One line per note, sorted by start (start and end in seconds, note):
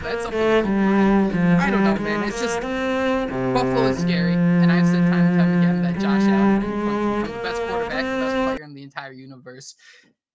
0.01 0.31 A#3
0.31 0.64 A3
0.64 1.29 G3
1.32 1.63 F3
1.63 1.96 G3
1.97 2.30 G#3
2.30 2.62 A#3
2.62 3.28 C4
3.30 3.96 C3
3.96 5.94 F3
5.96 6.61 G3
6.61 7.25 G#3
7.25 7.91 A#3
7.91 8.57 C4